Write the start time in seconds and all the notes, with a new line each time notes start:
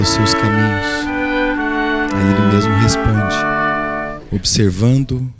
0.00 C#4 E4 A4 E5
0.50 D4 F#5
1.03 B3 B4 G5
1.55 A3 F#4 F#5
2.08 G3 B4 E5
2.60 A3 C#4 A4
2.89 G4
3.12 D3 A3 F#4 D5